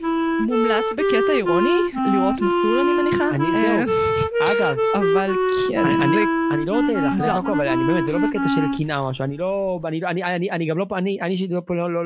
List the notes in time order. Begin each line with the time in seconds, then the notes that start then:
0.00 E4
0.48 A4
0.97 G4
1.42 F4
1.92 C4
2.38 F4
3.36 E4
3.84 A4
4.31 A#4
4.75 A4
4.98 G4
5.25 F#4
5.72 E4
6.68 D4
6.91 C#4
7.16 B3
7.41 C#4
7.50 D4
7.64 E4
8.10 D4
8.31 C#4